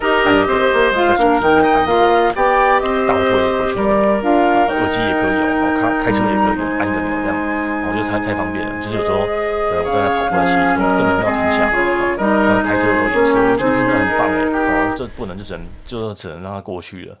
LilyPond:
<<
  \new Staff \with { instrumentName = "flute" } { \time 4/4 \tempo 4 = 128 dis''2 f''4 g''4 | f''4 g''4 dis''2 | d''4 f''4 g''2~ | g''4 ais''4 gis''2~ |
gis''2. dis''4~ | dis''4 f''2 dis''4~ | dis''4 cis''4 dis''4 c''4 | cis''4 c''4 ais'2 | }
  \new Staff \with { instrumentName = "oboe" } { \time 4/4 ais'4 c''4. ais'4 dis''8~ | dis''4 d''4 c''2 | ais'1~ | ais'2 c''2~ |
c''1~ | c''4 cis''4 gis'4 ais'4 | gis'2 ais'4 gis'4~ | gis'8 g'8 gis'2 g'4 | }
  \new Staff \with { instrumentName = "clarinet" } { \time 4/4 g'2 f'8 d'8 dis'4 | f'4 g'2.~ | g'4 f'4 dis'2~ | dis'1~ |
dis'2. gis'4~ | gis'2 cis'2 | c'4 f'4 dis'2 | cis'4 dis'2. | }
  \new Staff \with { instrumentName = "bassoon" } { \time 4/4 dis'8 d'8 c'8 ais8 gis8 ais8 dis4 | ais4 b4 c'2 | g4 d'4 dis'2~ | dis'4 g4 gis2~ |
gis1~ | gis4 cis4 f4 fis4 | gis4 cis4 g4 gis4 | ais4 c'8 cis'8 dis'2 | }
>>